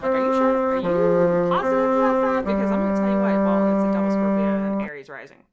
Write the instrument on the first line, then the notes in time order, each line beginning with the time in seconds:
bassoon
0.02 C4
0.82 F3
1.61 C4
2.44 G3